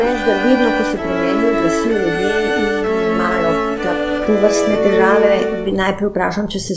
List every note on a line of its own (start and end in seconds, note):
0.00 0.98 B3
0.00 0.96 D4
0.00 0.94 B4
0.00 0.94 G5
0.96 1.90 C#4
0.96 1.89 E4
0.96 4.26 A4
0.96 1.90 E5
1.90 2.84 D4
1.90 2.86 D4
1.90 2.83 F#5
2.83 3.77 A3
2.83 3.77 C#4
2.83 3.76 E5
3.77 4.70 B3
3.77 4.23 D4
3.77 5.67 D5
4.25 4.72 E4
4.25 4.71 G#4
4.71 5.66 A3
4.71 5.69 F#4
4.71 5.65 A4